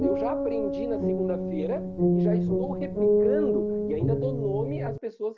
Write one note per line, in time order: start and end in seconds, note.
0.00 1.00 C#4
1.00 1.97 F#3
1.97 2.47 F3
2.49 2.95 F#3
2.95 3.95 G#3
4.02 4.98 C#3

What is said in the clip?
Eu já aprendi na segunda-feira e já estou replicando e ainda dou nome às pessoas